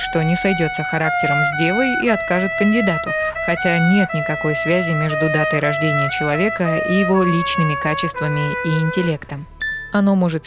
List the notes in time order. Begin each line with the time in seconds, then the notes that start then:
0.00 F#5
1.03 F5
1.52 F#5
2.06 E5
3.06 D#5
3.34 E5
3.56 F#5
4.08 E5
5.08 D#5
5.62 E5
6.09 F#5
6.33 E5
6.64 D#5
7.13 C#5
8.14 B4